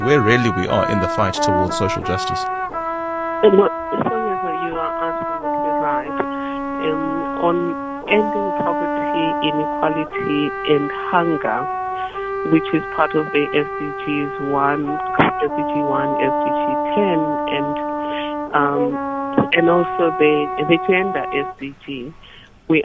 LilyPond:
\new Staff \with { instrumentName = "trombone" } { \time 4/4 \tempo 4 = 89 fis'4 e'4 d'8 e'8 fis'4 | e'2 fis'4 e'4 | d'4 cis'2. | d'2. g'4~ |
g'4 fis'4 g'2~ | g'2 fis'4 d'4~ | d'2.~ d'8 cis'16 b16 | cis'4 fis'2. | }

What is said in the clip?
where really we are in the fight towards social justice? Well, Sonia, you are absolutely right. Um, on ending poverty, inequality, and hunger, which is part of the SDGs 1, SDG 1, SDG 10, and um, and also the the gender SDG we